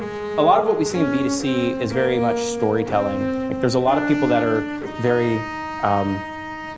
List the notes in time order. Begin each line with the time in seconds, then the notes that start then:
0.00 G#3
0.92 C#4
1.42 C4
1.91 A#3
2.91 C4
3.86 D4
4.84 D#4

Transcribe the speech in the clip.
a lot of what we see in B2C is very much storytelling. Like there's a lot of people that are very um,